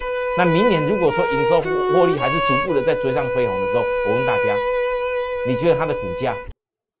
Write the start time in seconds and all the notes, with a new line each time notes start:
0.00 B4
1.07 A#4
1.64 F#4
2.17 C#5
2.68 B4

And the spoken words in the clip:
那明年如果说营收获获利还是逐步的在追上飞鸿的时候，我问大家。你觉得它的股价